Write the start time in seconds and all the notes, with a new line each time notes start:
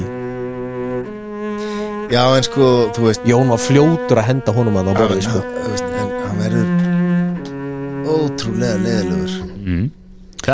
0.00 B2
1.04 G#3
2.12 A#3
3.13 B3
4.20 A#3
5.25 B3
6.30 F3
7.38 C#3
8.43 F#3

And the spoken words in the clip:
í. Já en sko, þú veist Jón var fljótur að henda honum að á borðið sko. hann, þú veist, En hann verður ótrúlega leiðilegur Það